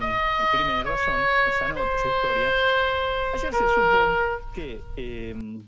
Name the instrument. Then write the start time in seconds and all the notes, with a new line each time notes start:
oboe
0.00 D#5
0.84 C#5
1.75 C5
3.52 A#4